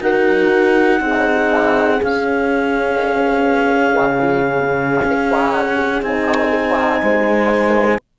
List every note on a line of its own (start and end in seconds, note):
0.00 1.00 D#4
0.00 1.00 F#4
0.00 1.01 A#4
0.00 2.02 F#5
1.00 2.00 C4
1.00 2.00 D#4
1.00 7.00 G#4
2.02 3.99 C#4
2.02 6.02 C#4
2.02 5.51 F5
3.99 4.99 C#3
5.04 6.01 C#4
5.51 6.01 F#5
6.01 7.01 C4
6.01 7.98 D#4
6.01 7.98 G#5
7.00 7.98 G#3
7.00 7.98 C5